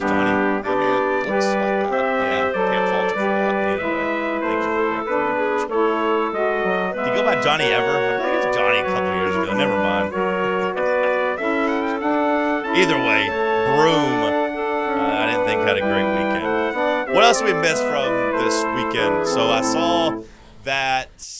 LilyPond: <<
  \new Staff \with { instrumentName = "trumpet" } { \time 4/4 \tempo 4 = 95 g'4 d''2 e''4 | d''2 e''4 c''4 | b'4 cis''4 dis''4 e''4 | fis''4 d''4 cis''4 b'4 |
cis''4 d''4 e''8 fis''16 g''16 fis''4 | a''2 fis''2~ | fis''4 g''4 fis''4 e''8 d''8 | e''8 d''8 c''4 b'8 a'4. | }
  \new Staff \with { instrumentName = "clarinet" } { \time 4/4 d'4 g'4 b'4 c''4~ | c''4 b'2~ b'8 a'8~ | a'8 gis'8 a'2 b'4 | cis''4. b'4 ais'8 b'4 |
ais'4 b'4 a'2~ | a'4 cis''4 d''4 a'4 | b'2 c''8 d''8 g'8 a'8 | b'4. a'8 gis'4 e'4 | }
  \new Staff \with { instrumentName = "saxophone" } { \time 4/4 b4 d'4 g'2 | a'4 g'4 e'2 | d'4 e'4 fis'4 b4 | fis'2~ fis'8. e'16 d'4 |
fis'2 e'4 d'4 | e'4 a'2 d'4~ | d'4 e'4. d'8 c'4 | b8 e'4. d'8 c'4. | }
  \new Staff \with { instrumentName = "bassoon" } { \time 4/4 g4 b4 g4 c'4 | fis4 g4 gis4 a4 | b4 a4 gis8 fis8 gis4 | ais4 b4 fis4 g4 |
fis4 b4 cis'4 d'4 | cis'4 a4 d'4. cis'8 | b8 a8 g4 a8 b8 c'4 | gis4 a4 e4 a,4 | }
>>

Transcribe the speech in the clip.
Johnny. I mean, it looks like that. I Yeah. mean, can't fault you for that. Either way, thank you for correcting me. Did you go by Johnny ever? I feel like it was Johnny a couple years ago. Never mind. Either way, Broome, uh, I didn't think had a great weekend. What else we missed from this weekend? So I saw that